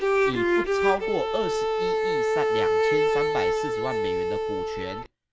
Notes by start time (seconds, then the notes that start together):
0.00 G4
0.34 F4
0.65 G4
0.99 A4